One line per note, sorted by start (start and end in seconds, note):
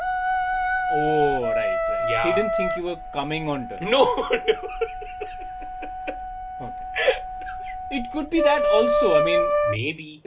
0.00 1.40 F#5
1.41 2.77 E5
2.77 8.35 F#5
8.35 9.75 D5